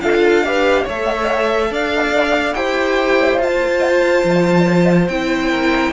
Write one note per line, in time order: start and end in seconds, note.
0.00 0.85 D4
0.00 0.43 F4
0.00 0.46 A4
0.00 0.85 F5
0.43 0.86 G4
0.43 0.83 B4
0.83 1.70 A3
0.83 1.68 C#5
0.83 1.73 E5
0.90 2.55 A4
1.70 2.55 D4
1.70 2.55 D5
1.70 2.54 F5
2.54 3.38 E4
2.54 3.39 G4
2.54 5.50 C5
2.54 3.38 G5
3.38 4.23 F4
3.38 5.08 F4
3.38 5.08 A5
4.24 5.08 F3
5.08 5.92 C4
5.08 5.92 E4
5.08 5.92 G5
5.50 5.92 A#4